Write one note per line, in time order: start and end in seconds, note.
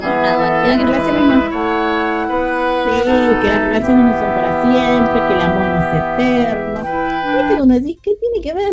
0.00 0.75 E3
0.00 0.74 B3
0.00 0.37 G#4
0.00 1.52 E5
0.37 0.75 A4
0.74 1.51 G#3
0.74 3.02 E4
0.74 1.50 B4
1.50 2.28 A3
1.50 2.26 C#5
1.50 3.42 F#5
2.28 3.05 B3
2.28 3.04 B4
3.05 3.79 B2
3.05 3.81 D#4
3.05 3.81 A4
3.45 6.82 E5
3.79 7.59 E3
3.79 6.85 B3
3.79 6.84 G4
6.82 7.22 E4
6.82 7.60 B4
6.82 7.58 G5
7.22 7.60 D4